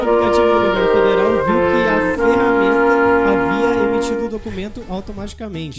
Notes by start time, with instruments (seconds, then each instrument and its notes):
0.00 bassoon A#3, clarinet F4, oboe A#4, flute D5
0.72 bassoon D#3, clarinet G4, flute C5
1.45 bassoon F3, clarinet F4, oboe A4
1.84 clarinet D#4
2.15 bassoon A#3, clarinet C#4, oboe F4, flute A#4